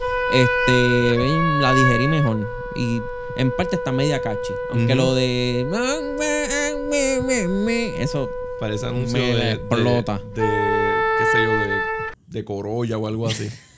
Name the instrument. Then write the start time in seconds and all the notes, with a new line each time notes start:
oboe
0.00 B4
1.15 C#5
2.30 B4
10.38 A4